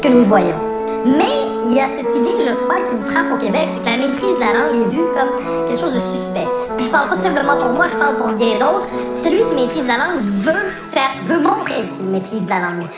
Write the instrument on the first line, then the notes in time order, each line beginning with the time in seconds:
bassoon
0.00 E3
0.27 D3
0.54 A3
2.01 A#3
2.48 B3
2.98 C#4
3.46 F#3
3.95 C#4
4.18 B3
4.43 A#3
4.95 B3
5.41 E3
5.92 F#3
6.42 B3
6.67 A3
6.90 G#3
7.14 F#3
7.40 E3
7.88 A3
8.37 B3
8.89 B2
9.38 E3